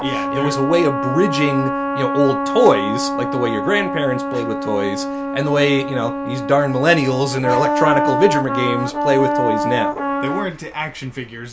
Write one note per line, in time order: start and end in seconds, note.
0.00 7.43 C#4
7.43 8.45 D4
8.45 8.93 C#4
8.93 9.96 D4
9.97 10.49 C#4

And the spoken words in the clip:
Yeah, it was a way of bridging, you know, old toys, like the way your grandparents played with toys, and the way, you know, these darn millennials in their electronical vidrimer games play with toys now. They weren't action figures.